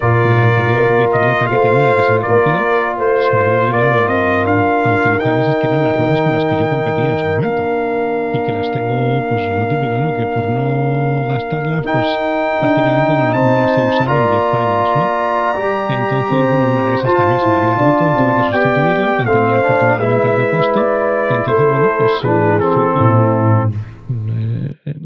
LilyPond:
<<
  \new Staff \with { instrumentName = "trumpet" } { \time 4/4 \tempo 4 = 81 d''4. dis''8 f''4 d''4 | c''4 d''8 dis''8 f''4 g''4~ | g''2 f''2~ | f''1 |
g''2 a''4 ais''4~ | ais''2. a''4~ | a''4 g''4 f''4 e''4 | d''4 c''4 b'8 a'4. | }
  \new Staff \with { instrumentName = "horn" } { \time 4/4 ais'2 c''4 ais'4 | c''4 ais'2.~ | ais'1~ | ais'1~ |
ais'2 c''4 d''4~ | d''2 c''2 | d''2 c''4 b'4~ | b'4 a'4 gis'4 e'4 | }
  \new Staff \with { instrumentName = "trombone" } { \time 4/4 f'1~ | f'2. dis'4~ | dis'2 d'2~ | d'1 |
dis'2. f'4~ | f'4 g'2 f'4~ | f'4 g'4 c'8 d'8 e'4~ | e'2 d'8 c'4. | }
  \new Staff \with { instrumentName = "tuba" } { \time 4/4 ais,4 ais4 a4 ais4 | a4 ais8 c'8 d'4 dis'4 | dis2 ais2~ | ais1 |
dis'4 d'4 c'4 ais4~ | ais4 g4 c'4 f'8 e'8 | d'8 c'8 b4 a4 gis4~ | gis4 a4 e4 a,4 | }
>>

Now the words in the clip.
la anterior bicicleta que tenía que se me rompió, pues me había obligado a, utilizar esas que eran las ruedas con las que yo competía en su momento. Y que las tengo, pues lo típico, ¿no? Que por no gastarlas, pues prácticamente no, no las he usado en 10 años, ¿no? Entonces, bueno, una de esas también se me había roto y tuve que sustituirla, pero tenía afortunadamente el repuesto. Entonces, bueno, pues eh, fui con... Eh,